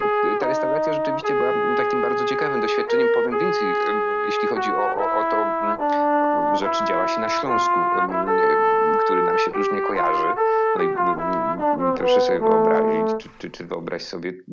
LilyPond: \new Staff \with { instrumentName = "trombone" } { \time 4/4 \tempo 4 = 145 gis'4 dis'2 gis'4~ | gis'2. ais'4 | gis'2. fis'4 | e'2 d'2 |
e'2 f'4. e'8 | a'2. g'4 | f'4 a'4 g'8 f'8 e'4 | d'8 c'8 b4 a2 | }